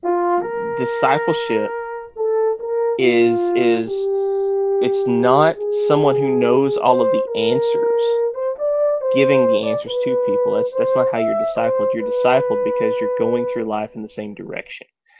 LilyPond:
\new Staff \with { instrumentName = "horn" } { \time 4/4 \tempo 4 = 140 f'4 ais'2.~ | ais'4 a'4 ais'4 f'4~ | f'4 g'2.~ | g'4 gis'2. |
c''4 ais'2~ ais'8 c''8 | d''4 c''4. d''8 b'4~ | b'4 c''4 e''4 c''4 | b'1 | }